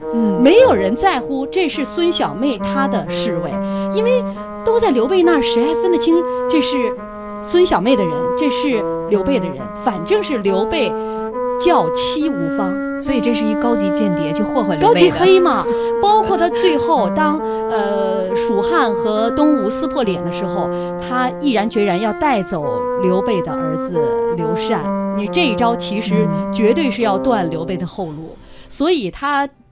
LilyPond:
\new Staff \with { instrumentName = "bassoon" } { \time 4/4 \tempo 4 = 69 dis2 gis4 g8 f8 | g4 gis4 ais4 b4 | gis4 b4 e8 fis8 gis4 | a4 b4 cis'4 d'4~ |
d'4. c'8 ais8 a8 ais8 g8 | a4 ais4 c'4 f4~ | f4 f'4 b4 c'8 ais8 | a8 g8 f4 g4 c4 | }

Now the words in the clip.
嗯，没有人在乎这是孙小妹她的侍卫，因为都在刘备那儿，谁还分得清这是孙小妹的人，这是刘备的人？反正是刘备教妻无方，所以这是一高级间谍去霍霍刘高级备。黑嘛。包括他最后当呃蜀汉和东吴撕破脸的时候，他毅然决然要带走刘备的儿子刘禅。你这一招其实嗯绝对是要断刘备的后路，所以他